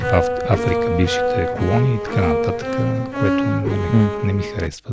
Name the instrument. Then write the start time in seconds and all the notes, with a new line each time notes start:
double bass
0.00 B3
0.54 A#3
1.04 B3
1.57 G#3
2.10 A#3
2.60 C4
3.12 C#4
3.67 G#3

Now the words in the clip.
в Африка, бившите колонии и така нататък, което не, ме, mm. не ми харесва